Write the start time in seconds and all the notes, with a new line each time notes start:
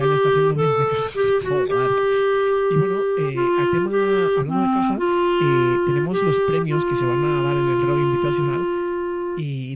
0.00 G4
0.55 A4
1.14 G4
1.42 F#4
1.67 G4
3.33 F4
3.89 G4
4.46 C4
4.97 F4
6.10 G4
6.68 F4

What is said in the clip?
año está haciendo bien de caja. Joder. Y bueno, eh, tema, hablando de caja, eh, tenemos los premios que se van a dar en el Rogue Invitational y